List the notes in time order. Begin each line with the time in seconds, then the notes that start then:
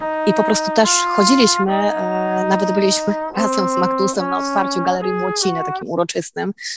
0.00 D#4
0.83 F4
1.67 D#4
3.35 C4
4.16 C#4
5.00 G#4
5.42 F#4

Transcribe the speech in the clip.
I po prostu też chodziliśmy, e, nawet byliśmy razem z Magdusem na otwarciu Galerii Młociny, takim uroczystym,